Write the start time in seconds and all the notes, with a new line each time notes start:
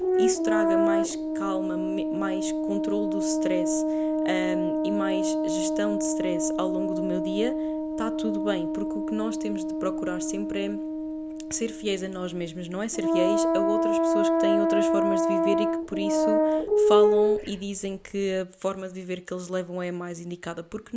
0.00 F#4
0.34 E4
1.09 D#4
12.93 E4
15.91 D#4
16.67 G#4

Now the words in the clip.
isso traga mais calma, mais controle do stress um, e mais gestão de stress ao longo do meu dia, está tudo bem, porque o que nós temos de procurar sempre é ser fiéis a nós mesmos, não é ser fiéis a outras pessoas que têm outras formas de viver e que por isso falam e dizem que a forma de viver que eles levam é mais indicada, porque